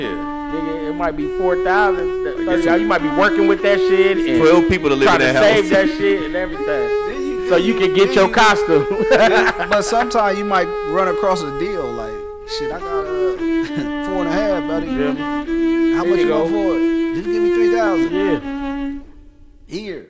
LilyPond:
\new Staff \with { instrumentName = "viola" } { \time 4/4 \tempo 4 = 101 d'2 fis'2 | e'4 d'8 e'8 fis'4 e'4 | dis'2. gis'4 | fis'2 gis'4 a'8 fis'8 |
gis'1~ | gis'4 a'8 g'8 fis'8 e'8 d'4~ | d'4 c'8 d'8 e'4 f'8 e'8~ | e'4 f'4 e'8 d'8 cis'4 | }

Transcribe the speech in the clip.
Yeah. Nigga, it might be four thousand, Like, thirty. it's some- You might be working with that shit. And 12 people to live trying in to house. save that shit and everything. Then you- so you you- can get your you- costume. but sometimes you might run across a deal like, shit, I got a four and a half, you buddy. feel me? How There much you you want for it? Just give me three thousand. Yeah, Here.